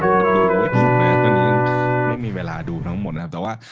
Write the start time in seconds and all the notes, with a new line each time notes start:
0.00 F#3 F#4 A#4 C#5
0.23 E4
0.48 B4
0.72 B2 D4 F#4